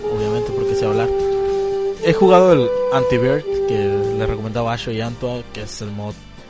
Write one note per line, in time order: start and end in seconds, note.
0.00 0.49 G#4
0.49 1.97 G4
1.99 2.46 A4
2.46 3.43 B4
3.43 4.42 G4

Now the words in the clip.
obviamente, porque sé hablar. He jugado el Anti-Bird, que le recomendaba a Asho y Antoa, que es el mod